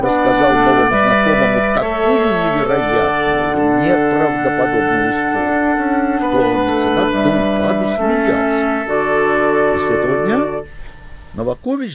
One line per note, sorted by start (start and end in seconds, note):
0.00 0.44 B3
0.00 0.89 D4
0.00 1.81 D5
0.00 0.89 F#5
0.48 0.90 A3
0.89 1.78 G3
0.89 1.78 B4
0.89 2.66 E5
1.80 2.67 A3
1.80 3.55 A4
1.80 2.68 C#5
2.67 5.32 D3
2.67 3.56 D5
2.67 7.08 F#5
3.55 7.96 D4
3.55 6.21 A4
5.32 5.76 D4
5.77 6.19 C#4
6.19 6.63 B3
6.19 7.98 B4
6.67 7.11 A3
7.12 7.96 G3
7.12 8.88 E5
7.96 8.85 A3
7.96 8.85 C#4
7.96 10.65 A4
8.86 10.62 D3
8.86 10.62 F#4
8.86 10.64 D5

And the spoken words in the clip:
рассказал новому знакомому такую невероятную, неправдоподобную историю, что меценат до упаду смеялся. И с этого дня Новакович